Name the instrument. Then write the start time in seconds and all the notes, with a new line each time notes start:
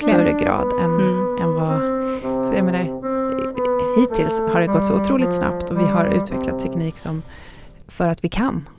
bassoon
0.00 D4
0.54 B3
1.67 C4
2.20 C3
3.01 C4
3.54 B3
4.09 A3
4.65 G3
5.17 F3
5.73 G3
6.27 C3